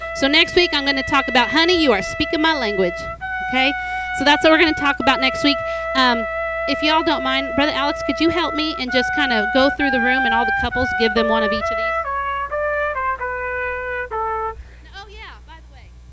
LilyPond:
\new Staff \with { instrumentName = "trumpet" } { \time 4/4 \tempo 4 = 132 e''1~ | e''2. fis''4~ | fis''2. e''4~ | e''1~ |
e''2.~ e''8 fis''8~ | fis''4. g''2 fis''8~ | fis''8 d''4 e''4 cis''4 d''8~ | d''8 c''8 b'2 a'4 | }